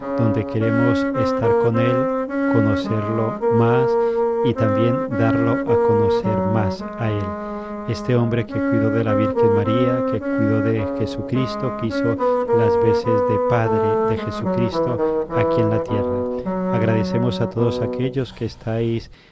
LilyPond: \new Staff \with { instrumentName = "bassoon" } { \time 4/4 \tempo 4 = 106 cis4 cis'4 c'8 ais8 c'4 | cis'4 gis4 ais2 | c'4 cis'4 ais4 fis4 | gis2. cis'4 |
c'8 ais8 c'4 cis'4 cis4 | gis4 cis'8 b8 ais4 b4 | a4 gis8 fis8 e8 dis8 e4 | b,4 fis2 b,4 | }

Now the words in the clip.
donde queremos estar con Él, conocerlo más y también darlo a conocer más a Él este hombre que cuidó de la Virgen María, que cuidó de Jesucristo, que hizo las veces de Padre de Jesucristo aquí en la tierra. Agradecemos a todos aquellos que estáis